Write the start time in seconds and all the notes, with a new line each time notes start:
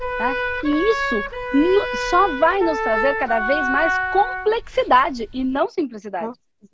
0.00 B4
0.63 C#5
1.31 B4
2.59 A4
3.27 F#4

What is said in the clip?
Tá? E isso só vai nos trazer cada vez mais complexidade e não simplicidade.